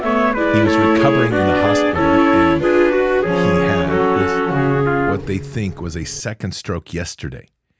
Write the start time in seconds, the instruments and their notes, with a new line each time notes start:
0.00 double bass A3, viola B3, trumpet C#5, clarinet E5
0.33 double bass G#3, viola E4, trumpet B4, clarinet D5
0.64 double bass A3, trumpet A4, clarinet C#5
0.98 trumpet G#4
1.29 double bass B3, viola D4, trumpet F#4, clarinet D5
1.63 trumpet G#4
1.94 double bass C#4, viola E4, trumpet A4, clarinet C#5
2.59 double bass D4, viola F4, trumpet G#4, clarinet B4
2.90 trumpet F#4, viola F#4
3.21 double bass F3, viola C#4, trumpet G#4, clarinet C#5
3.88 double bass F#3, trumpet F#4, clarinet A4
4.50 double bass C#3, clarinet G#4
4.85 trumpet F4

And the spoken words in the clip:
He was recovering in the hospital and he had, with what they think was a second stroke yesterday.